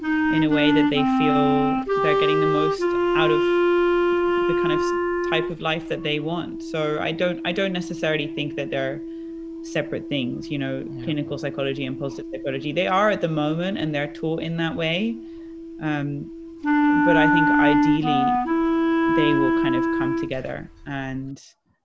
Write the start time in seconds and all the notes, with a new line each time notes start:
0.00 D#4
0.47 D4
0.92 C4
1.85 G4
2.78 F4
5.54 E4
16.62 D4
18.00 B3
18.45 E4